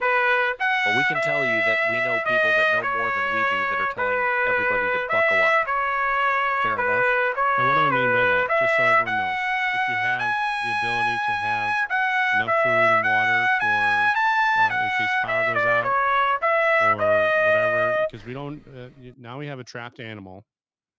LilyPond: \new Staff \with { instrumentName = "trumpet" } { \time 4/4 \tempo 4 = 106 b'4 fis''4 e''2 | dis''4 cis''2 b'4~ | b'4 e''4 cis''2 | b'4 cis''4 b'4 e''4 |
fis''2 gis''2~ | gis''4 fis''4 e''4 fis''4 | gis''4 a''4 fis''4 e''8 d''8 | cis''4 e''4 dis''2 | }